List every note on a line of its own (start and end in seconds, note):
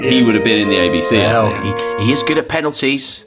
0.00 0.60 G3
0.00 0.60 A#3
0.00 0.62 A#4
0.00 1.21 D#5
0.61 1.23 A3
0.61 2.41 F4
0.61 1.21 C5
1.21 2.42 A#3
1.21 2.41 A#4
1.21 2.42 C#5